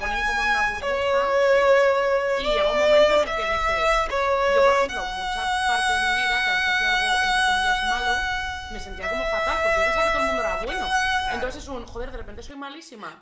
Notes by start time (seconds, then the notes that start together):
0.00 G#5
0.82 C#5
2.43 D5
3.26 E5
4.10 C#5
4.88 F#5
9.02 E5
10.67 F#5